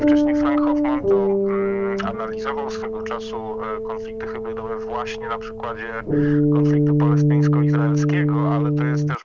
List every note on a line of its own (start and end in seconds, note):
0.00 1.02 D4
1.02 2.03 G3
2.03 6.09 A3
6.09 9.14 D3